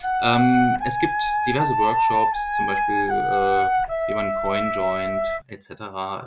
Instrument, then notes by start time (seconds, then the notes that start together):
flute
0.00 F#5
0.80 G#5
1.57 A5
2.33 G#5
3.09 F#5
3.87 E5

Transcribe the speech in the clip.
Ähm, es gibt diverse Workshops, zum Beispiel äh, wie man Coin joint, etc.